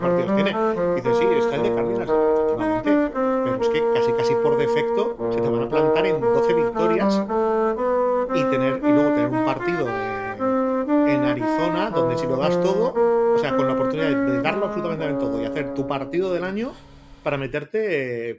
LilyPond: \new Staff \with { instrumentName = "bassoon" } { \time 4/4 \tempo 4 = 116 f8 g8 a8 f8 ais4 ais,4 | dis4 dis'8 d'8 c'4 ais4~ | ais2 ais,4 dis4 | ais4 a8 g8 a4 b4 |
c'4 d'4 dis'8 f'8 g'4 | c'4 d'4 dis'4 e4 | f4 ais4 c'4 cis'4 | gis4 cis2. | }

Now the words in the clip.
partidos tiene. Y dices, sí, está el de Cardinals. Efectivamente. Pero es que casi casi por defecto se te van a plantar en 12 victorias y tener y luego tener un partido en, en Arizona donde si lo das todo, o sea, con la oportunidad de darlo absolutamente todo y hacer tu partido del año para meterte,